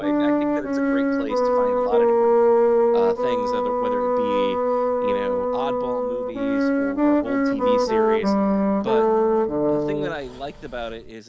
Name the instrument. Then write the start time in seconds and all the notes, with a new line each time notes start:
bassoon
0.00 D4
0.62 C#4
1.28 B3
1.89 A#3
3.15 B3
6.34 C#4
6.95 D4
7.23 C#4
7.58 B3
7.86 A3
8.22 G3
8.84 A3
9.47 D3